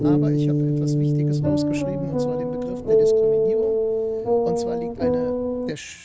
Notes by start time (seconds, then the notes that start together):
0.00 D3
1.43 D4
1.77 C#4
2.12 B3
2.86 A3
4.25 A#3
5.00 B3